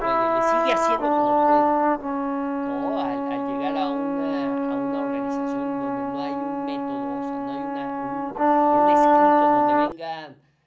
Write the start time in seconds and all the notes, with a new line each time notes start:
0.00 E4
0.99 D4
1.99 C#4
8.37 D4